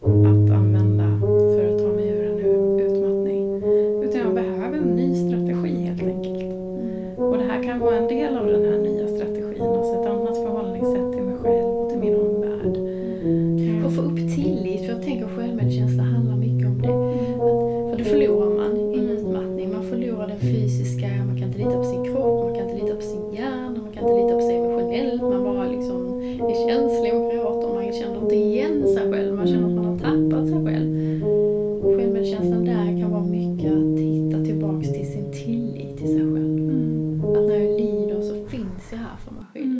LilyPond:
\new Staff \with { instrumentName = "tuba" } { \time 4/4 \tempo 4 = 50 gis,4 gis4 g4 gis8 fis8 | f4 fis4 b8 ais8 gis4 | ais4 b8 ais8 gis8 fis8 e4 | fis4 b,4 b8 ais8 gis4 |
fis4 b,4 b8 ais8 gis4 | ais4 b4 ais4. gis8 | g8 f8 dis4 gis8 g8 f4 | dis4 cis4 dis4 gis4 | }